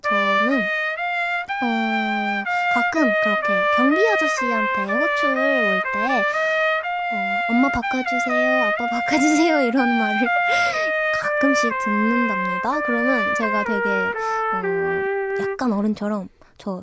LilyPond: \new Staff \with { instrumentName = "trumpet" } { \time 4/4 \tempo 4 = 123 d''4 dis''4 f''4 g''4~ | g''4 f''4 dis''4 d''4 | dis''4 c''4 d''4 dis''4 | c''8 d''8 dis''4 f''2 |
g''8 f''8 dis''4 f''2 | g''4 f''4 dis''4 d''4 | c''2 d''4. c''8 | ais'4 a'4 g'2 | }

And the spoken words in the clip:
저는 어, 가끔 그렇게 경비 아저씨한테 호출 올 때, 어, 엄마 바꿔주세요, 아빠 바꿔주세요, 이런 말을 가끔씩 듣는답니다. 그러면 제가 되게, 어, 약간 어른처럼 저